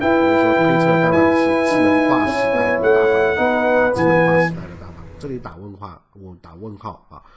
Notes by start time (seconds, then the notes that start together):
0.00 E4 B4 G5
0.56 E3
1.12 E4 G#5
1.68 D#4
2.25 C#4 C#5
2.52 B3
2.82 A3 F#5
3.36 B3 D#4 B4
3.92 E3 B3 G#5